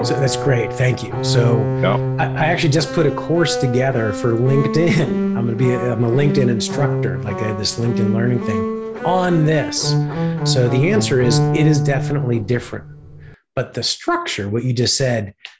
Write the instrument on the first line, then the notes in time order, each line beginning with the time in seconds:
double bass
0.00 B2
1.13 C3
2.82 C4
3.35 B3
3.95 C4
4.45 A3
5.04 G3
5.62 F#3
6.16 G3
6.71 C3
7.28 F#3
7.85 G3
8.40 A3
8.98 B3
9.25 C4
9.51 D4
9.82 D3
10.13 E3
10.38 D3
10.66 C#3
10.92 A2
11.22 D3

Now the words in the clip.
So that's great. Thank you. So yep. I, I, actually just put a course together for LinkedIn. I'm going to be a, I'm a LinkedIn instructor, like a, this LinkedIn learning thing on this. So the answer is it is definitely different. But the structure, what you just said,